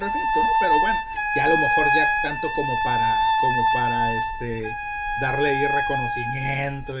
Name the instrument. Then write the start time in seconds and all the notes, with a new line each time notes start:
violin
0.00 A5
1.15 G#5
2.29 A5
4.63 G#5